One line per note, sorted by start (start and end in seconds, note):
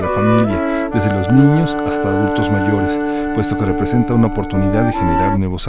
0.00 0.46 B3
0.00 0.45 F#4
0.00 0.46 B4
0.00 0.44 D5
0.44 0.89 C#4
0.44 0.90 E4
0.44 5.38 A4
0.44 0.89 E5
0.89 1.34 D4
0.89 4.91 D4
0.89 4.70 F#5
1.34 4.47 D3
4.51 4.93 D4
4.72 4.92 G5
4.91 5.38 C#4
4.91 5.35 E4
4.91 5.36 A5